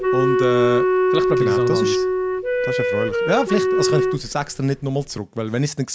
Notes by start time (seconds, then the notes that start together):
0.00 F#4
2.42 B4
3.10 A#4
3.46 F#4